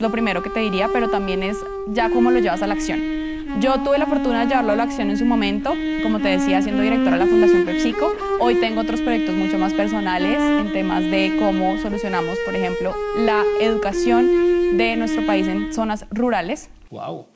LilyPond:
\new Staff \with { instrumentName = "viola" } { \time 4/4 \tempo 4 = 121 g'1 | f'4 dis'2 cis'4~ | cis'2.~ cis'8 dis'8~ | dis'8 cis'4 c'4 f'4 dis'8 |
gis'8 g'8 f'8 dis'2~ dis'8~ | dis'8 d'4 dis'2~ dis'8 | ais'2 gis'2 | f'2 dis'2 | }